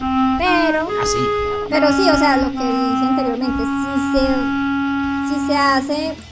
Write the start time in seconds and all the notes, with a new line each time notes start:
0.00 C4
0.43 D#4
0.85 G#4
1.68 C#4
2.52 C4
3.38 C#4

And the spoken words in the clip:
Pero, Así. pero sí, o sea, lo que dije anteriormente, si se, si se hace